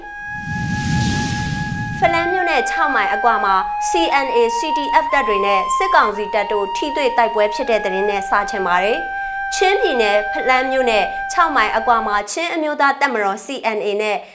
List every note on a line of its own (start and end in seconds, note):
0.00 2.02 G#5
2.02 3.55 G5
3.56 4.07 G#5
4.07 5.08 A#5
5.08 6.10 C6
6.13 7.62 A#5
7.62 8.13 G#5
8.14 12.21 G5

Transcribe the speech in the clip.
ဖလန်မြို့နယ်6မိုင်အကွာမှာ CNA CTF တပ်တွေနဲ့စစ်ကောင်စီတပ်တို့ထိတွေ့တိုက်ပွဲဖြစ်တဲ့တဲ့င်းနဲ့စချင်ပါတယ်။ ချင်းပြည်နယ်ဖလန်းမြို့နယ်6မိုင်အကွာမှာချင်းအမျိုးသားတပ်မတော် CNA နဲ့